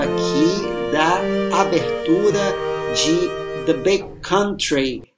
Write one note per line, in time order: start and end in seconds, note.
0.00 0.59 F3
0.00 1.15 F4
0.00 0.57 A4
0.00 0.59 D#5
0.59 1.16 A#3
0.59 4.04 A#4
0.59 2.30 D5
1.15 1.71 G3
1.15 1.72 G4
1.71 2.28 A#3
1.71 2.02 G#4
2.04 2.31 F4
2.30 4.01 D#3
2.30 4.02 G4
2.30 4.01 D#5